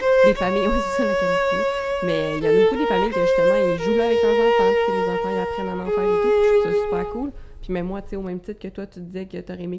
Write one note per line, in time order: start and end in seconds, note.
0.00 0.34 C5
0.35 2.40 C#5
2.40 2.75 A4
2.75 3.09 A#4
3.12 3.78 C5
3.78 5.84 A#4
5.84 7.22 G#4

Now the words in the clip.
euh, des familles, oui, c'est ça la calisthénie. Mais il y a beaucoup des familles que justement, ils jouent là avec leurs enfants, puis les enfants, ils apprennent à en faire et tout, puis je trouve ça super cool. Puis même moi, tu sais, au même titre que toi, tu disais que t'aurais aimé